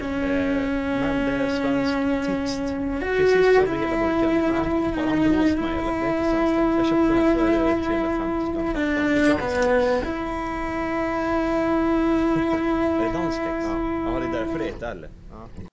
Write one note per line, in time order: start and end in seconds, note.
0.00 3.01 C#4
3.01 3.64 F#4
3.66 4.93 E4
4.93 5.56 D#4
5.56 8.74 E4
8.74 9.38 D4
9.39 10.03 B3
10.03 14.66 E4